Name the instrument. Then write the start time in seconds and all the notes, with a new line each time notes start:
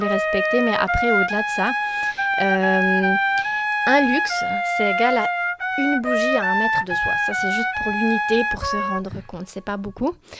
trumpet
0.00 D#5
0.86 F5
1.28 G#5
2.16 G5
2.60 G#5
3.01 G5
3.43 G#5
4.29 F5
5.59 F#5
6.04 D#5
6.41 A5
6.88 G#5
7.31 F#5
7.73 G#5
8.60 C#5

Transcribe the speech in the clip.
les respecter. Mais après, au-delà de ça, euh, un luxe, c'est égal à une bougie à un mètre de soi. Ça, c'est juste pour l'unité, pour se rendre compte. C'est pas beaucoup.